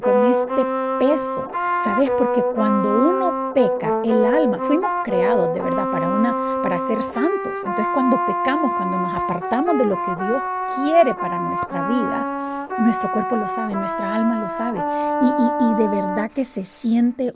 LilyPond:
\new Staff \with { instrumentName = "trombone" } { \time 4/4 \tempo 4 = 118 b4 c'2 f'4 | b4 c'2 b8 a8 | b4 c'8 f'8 b4 c'4~ | c'2 g'4 f'4~ |
f'2~ f'8 fis'8 gis'8 f'8 | fis'2 f'4 cis'4~ | cis'4 fis'2 e'4~ | e'4 d'2. | }